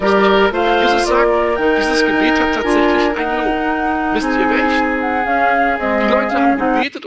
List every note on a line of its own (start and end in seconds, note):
0.00 0.51 G3
0.00 0.51 G4
0.00 0.53 A#4
0.00 0.51 D5
0.51 1.03 A3
0.51 1.56 F4
0.51 1.05 C5
0.51 1.05 F5
1.05 1.57 A#3
1.05 4.23 A#4
1.05 1.55 D5
1.55 2.10 D#3
1.55 2.62 D#4
1.55 2.61 G5
2.11 2.63 D#4
2.62 3.16 D4
2.62 3.12 F4
2.62 3.15 G#5
3.12 5.22 D#4
3.12 4.21 D#4
3.12 4.20 F#5
4.20 5.25 C4
4.20 6.83 G#4
4.20 4.99 G#5
5.00 5.25 F#5
5.25 5.77 C#4
5.25 5.78 C#4
5.25 5.78 F5
5.78 6.31 G#3
5.78 6.30 C4
5.78 6.28 D#5
6.28 6.57 C#4
6.28 6.55 F5
6.57 6.83 C4
6.57 6.83 D#4
6.57 6.83 F#5